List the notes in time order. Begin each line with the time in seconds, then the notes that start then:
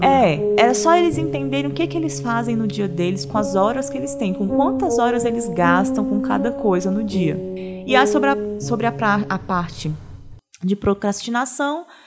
0.00 F#3
0.35 G#3
1.11 C#3
3.34 C#4
4.49 C4
4.86 A#3
5.62 C4
6.36 C#4
7.12 F#3
7.87 G#3
8.61 C#3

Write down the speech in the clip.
né? É, era só eles entenderem o que, que eles fazem no dia deles, com as horas que eles têm, com quantas horas eles gastam com cada coisa no dia. E aí, sobre a, sobre a, pra- a parte de procrastinação,